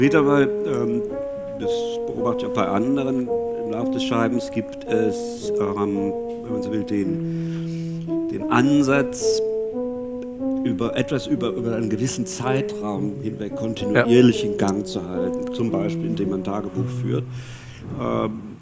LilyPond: \new Staff \with { instrumentName = "tuba" } { \time 4/4 \tempo 4 = 111 gis2 cis'4 ais4 | b2 ais4 c'4 | cis'4 ais4 gis4 ais4 | b4 e2 e'8 dis'8 |
cis'8 b8 a4 b4~ b16 c'8. | cis'4 fis2 gis4 | cis4 cis'8 b8 ais8 gis8 fis4 | b4 e4 fis4 b,4 | }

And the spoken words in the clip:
wieder mal, ähm, das beobachte ich auch bei anderen im Laufe des Schreibens, gibt es, ähm, wenn man so will, den, den Ansatz, über etwas über, über einen gewissen Zeitraum hinweg kontinuierlich ja. in Gang zu halten. Zum Beispiel, indem man ein Tagebuch führt ähm,